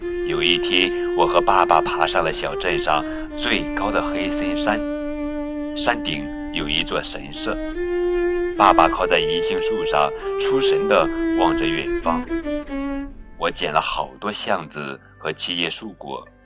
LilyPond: \new Staff \with { instrumentName = "viola" } { \time 4/4 \tempo 4 = 147 f'1~ | f'2 g'8 f'8 dis'4 | d'1~ | d'1~ |
d'2 dis'4 f'4~ | f'4 e'4 a'2~ | a'4 g'2 e'4~ | e'4 f'8 b8 e'8 d'8 cis'4 | }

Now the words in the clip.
有一天，我和爸爸爬上了小镇上最高的黑森山，山顶有一座神社。爸爸靠在银杏树上，出神的望着远方。我捡了好多橡子和七叶树果，